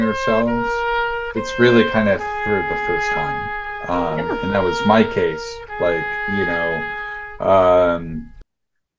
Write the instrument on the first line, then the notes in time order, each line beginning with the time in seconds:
oboe
0.00 C5
0.46 A#4
1.35 C5
2.18 G#4
3.92 A#4
5.68 G#4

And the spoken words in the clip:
ourselves, it's really kind of for the first time. Um, yeah. and that was my case. Like, you know, um,